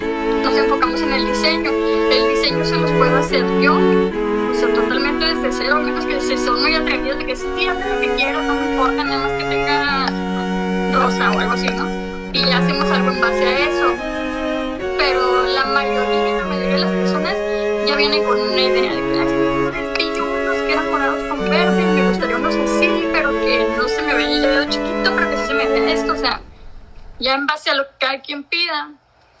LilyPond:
<<
  \new Staff \with { instrumentName = "violin" } { \time 4/4 \tempo 4 = 73 a'4 b'4 cis''4 b'4 | a'4 gis'4 fis'2~ | fis'4 fis''2 f''4 | fis''2. gis''4~ |
gis''2 fis''4 f''4 | dis''2. cis''4 | e''2 fis''4 e''16 d''8. | cis''4 fis''4 e''2 | }
  \new Staff \with { instrumentName = "violin" } { \time 4/4 e'2 a'4 gis'4 | fis'4 e'2 dis'4~ | dis'4 fis'8 gis'8 ais'4 gis'4 | ais'2. cis''4 |
c''8 cis''8 dis''4 cis''2~ | cis''2 c''4 gis'4 | cis''2 d''8 cis''8 b'4 | a'2 b'4 a'4 | }
  \new Staff \with { instrumentName = "viola" } { \time 4/4 cis'4 e'2~ e'8 d'8 | cis'4 b2.~ | b4 cis'2.~ | cis'2. gis'4 |
fis'8 f'8 dis'4 fis'4 gis'4 | ais'4 gis'4. fis'8 e'4 | gis'2 a'4 e'4~ | e'4 d'2 cis'4 | }
  \new Staff \with { instrumentName = "cello" } { \time 4/4 a4 gis4 a4 e4 | fis4 gis8 a8 b2~ | b4 ais8 b8 cis'4 cis4 | fis2. f8 fis8 |
gis8 ais8 c'4 ais4 gis4 | fis4 gis2 cis4 | cis'2 fis4 gis4 | a4 d'4 gis4 a4 | }
>>